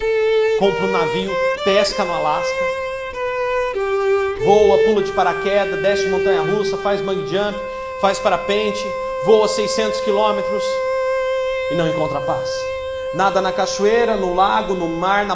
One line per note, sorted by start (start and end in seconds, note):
0.00 0.61 A4
0.61 1.23 A#4
1.26 1.57 C5
1.57 1.88 D5
1.90 3.13 C5
3.13 3.74 B4
3.74 4.36 G4
4.39 4.98 A4
4.98 7.48 G4
7.50 15.31 C5